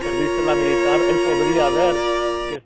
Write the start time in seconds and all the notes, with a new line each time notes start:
0.00 A#3 F4 C#5 A#5
1.56 D5